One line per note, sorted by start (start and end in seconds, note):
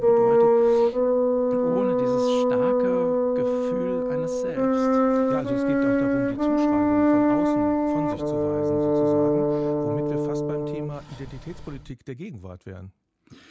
0.00 0.90 A#3
0.90 4.53 B3
4.53 5.43 C4
5.43 6.33 C#4
6.37 8.16 D4
8.16 10.88 D3